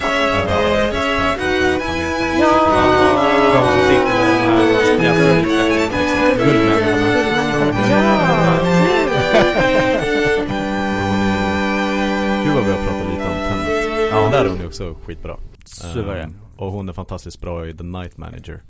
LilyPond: <<
  \new Staff \with { instrumentName = "violin" } { \time 4/4 \tempo 4 = 132 e''4 dis''4 e''4 fis''4 | gis''2 fis''4 e''4 | fis''4 gis''4 fis''4 gis''4 | fis''8 gis''16 a''16 gis''4 e''4 fis''4~ |
fis''4 g''2 a''4 | g''2 fis''4 g''4~ | g''1~ | g''4 e''2. | }
  \new Staff \with { instrumentName = "violin" } { \time 4/4 cis''4 c''4 cis''4 b'4~ | b'2. cis''4 | b'2 a'4 gis'4 | cis''4 b'4 a'2~ |
a'4 b'4 c''2 | d''4 c''4 a'4 b'4~ | b'1~ | b'2 a'4. g'8 | }
  \new Staff \with { instrumentName = "viola" } { \time 4/4 gis'2. fis'4 | e'2 fis'4 gis'4 | fis'4 e'4. dis'8 e'4~ | e'4 d'4 e'4 d'4~ |
d'2 g'2~ | g'8 f'8 dis'4 d'2~ | d'1~ | d'2. cis'4 | }
  \new Staff \with { instrumentName = "cello" } { \time 4/4 cis'4 gis4 cis'4 dis'4 | e'2 dis'4 cis'4 | dis'4 e'4 b4 e4 | a4 b4 cis'4 d'4 |
d4 g4 e4 f8 a8 | b4 c'4 d'4 g4~ | g1~ | g2 a2 | }
>>